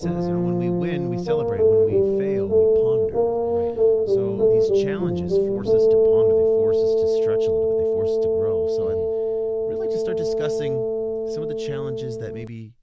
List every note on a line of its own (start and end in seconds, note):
0.02 1.26 F3
1.26 1.57 A#3
1.57 1.88 A3
1.90 2.49 G3
2.49 3.11 A3
3.13 3.76 A#3
3.76 4.07 A3
4.07 4.38 G3
4.38 4.68 A3
4.68 4.99 G3
5.00 5.29 F3
5.29 5.60 G3
5.65 12.47 A3